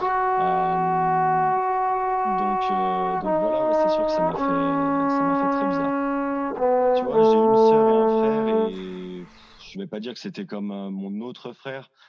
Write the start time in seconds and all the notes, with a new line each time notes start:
0.00 F#4
3.23 D#4
4.36 C#4
6.57 B3
7.09 A3